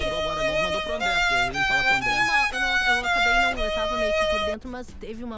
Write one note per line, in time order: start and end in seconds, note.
0.00 0.99 D#5
0.99 1.50 F5
1.53 2.01 G5
2.01 2.51 G#5
2.52 3.03 F#5
3.03 3.53 F5
3.56 4.54 D#5